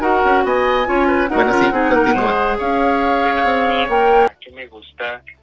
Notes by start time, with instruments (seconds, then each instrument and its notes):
0.00 bassoon D#4, clarinet F#4, oboe A#4, flute F#5
0.24 bassoon C#4
0.44 bassoon B3, oboe D#5, flute G#5
0.84 bassoon C#4, clarinet F4, oboe C#5
1.07 oboe B4
1.27 bassoon D#4, clarinet F#4, oboe A#4, flute F#5
1.49 bassoon C#4, clarinet F4
1.71 bassoon C4, clarinet D#4, oboe G#4
1.93 bassoon A#3, oboe A#4
2.14 bassoon G#3, clarinet G#4, oboe C5
2.58 bassoon C#4, oboe C#5, flute F5
3.43 bassoon C4
3.88 bassoon A#3, clarinet A#4, flute G5